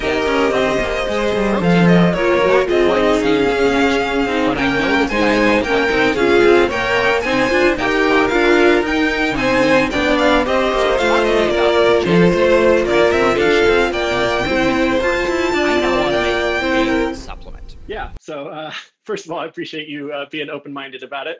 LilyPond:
<<
  \new Staff \with { instrumentName = "violin" } { \time 4/4 \tempo 4 = 112 dis''2. f''8 dis''8 | cis''4 dis''4 f''2~ | f''8 g''4 gis''4 g''4 f''8~ | f''8 g''4 gis''4 g''4 f''8~ |
f''8 g''4 gis''4 g''8 f''8 dis''8~ | dis''8 f''8 dis''8 d''4 c''4. | d''8 e''8 f''4 g''2 | a''2 g''2 | }
  \new Staff \with { instrumentName = "violin" } { \time 4/4 ais'4 c''2. | ais'4 gis'2.~ | gis'8 ais'4 c''4 ais'4 gis'8~ | gis'8 cis''4 c''4 ais'4.~ |
ais'4. c''4 d''4 c''8~ | c''4. ais'4 a'8 c''4 | ais'4 a'4 d''4 c''4~ | c''4 d''2 c''8 ais'8 | }
  \new Staff \with { instrumentName = "viola" } { \time 4/4 g'2 gis'4 a'4 | f'8 fis'8 f'8 dis'4 cis'4. | dis'8 cis'4 dis'4 cis'8 dis'8 f'8~ | f'8 ais'4 dis'8 f'8 g'4 f'8~ |
f'8 dis'2 d'4 g'8~ | g'8 f'2.~ f'8~ | f'2. e'4 | f'2. e'4 | }
  \new Staff \with { instrumentName = "cello" } { \time 4/4 dis'8 cis'8 c'8 ais8 gis8 g8 f4 | ais4 c'4 cis'2 | c'8 ais4 gis4 ais8 c'8 cis'8 | c'8 ais4 c'8 d'8 dis'4 d'8~ |
d'8 dis'4 c'4 b4 c'8 | ais8 a4 ais4 f8 a4 | ais8 c'8 d'8 c'8 ais4 c'4 | f'8 e'8 d'8 c'8 ais4 c'4 | }
>>